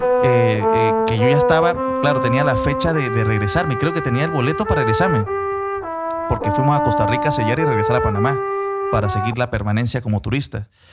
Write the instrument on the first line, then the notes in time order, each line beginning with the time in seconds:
trombone
0.00 B3
0.58 A3
1.17 B3
1.74 C4
2.94 G4
4.65 A4
5.26 G4
5.82 E4
6.42 D4
7.58 A4
8.14 G4
9.02 F#4